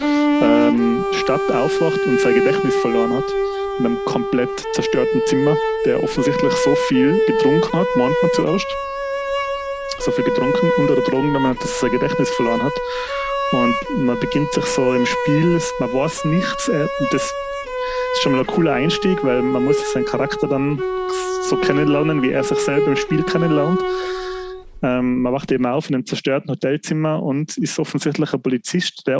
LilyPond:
\new Staff \with { instrumentName = "violin" } { \time 4/4 \tempo 4 = 78 d'4 g'2.~ | g'2 a'2 | b'4 a'4 b'4 cis''4~ | cis''4 b'4. ais'8 b'4~ |
b'4 cis''4 b'2~ | b'4 cis''2 b'4 | gis'2. fis'4~ | fis'4 gis'4 fis'2 | }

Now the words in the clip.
ähm, Stadt aufwacht und sein Gedächtnis verloren hat. In einem komplett zerstörten Zimmer, der offensichtlich so viel getrunken hat, meint man zuerst. So viel getrunken und oder Drogen genommen hat, dass er sein Gedächtnis verloren hat. Und man beginnt sich so im Spiel, man weiß nichts. äh, Das ist schon mal ein cooler Einstieg, weil man muss seinen Charakter dann so kennenlernen, wie er sich selber im Spiel kennenlernt. Ähm, man wacht eben auf in einem zerstörten Hotelzimmer und ist offensichtlich ein Polizist, der